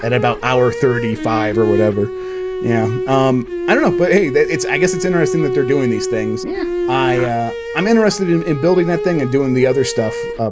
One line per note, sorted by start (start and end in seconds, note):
0.00 0.38 G#4
0.41 1.15 A#4
1.15 1.52 D#4
1.52 1.91 F4
1.92 3.46 F#4
3.46 4.23 F4
4.23 6.54 F#4
6.54 7.30 F4
7.30 8.07 A#4
8.09 9.60 G#4
9.60 10.37 A#4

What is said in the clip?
at about hour thirty five or whatever. Yeah. Um, I don't know, but hey, it's I guess it's interesting that they're doing these things. Yeah. I uh, I'm interested in, in, building that thing and doing the other stuff uh,